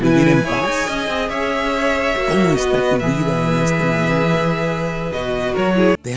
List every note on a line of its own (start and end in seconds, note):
0.00 0.43 E3
0.00 0.43 E4
0.00 0.45 B4
0.00 1.29 G#5
0.43 0.64 E4
0.43 2.15 G#4
0.43 0.87 C#5
0.66 0.87 D#4
0.87 1.07 C#4
0.87 1.29 D#5
1.07 1.29 C4
1.29 2.14 C#4
1.29 2.57 C#5
1.29 2.54 E5
2.15 2.57 A#3
2.15 3.00 F#4
2.54 3.00 B3
2.54 5.52 B4
2.54 2.97 D#5
2.99 5.11 E3
2.99 5.14 G#4
2.99 5.12 E5
5.11 5.53 B2
5.11 5.76 F#4
5.11 5.54 D#5
5.52 5.95 F#3
5.52 5.73 A#4
5.52 5.95 C#5
5.76 5.95 E4
5.76 5.95 G#4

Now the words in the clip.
vivir en paz. ¿Cómo está tu vida en este momento? Te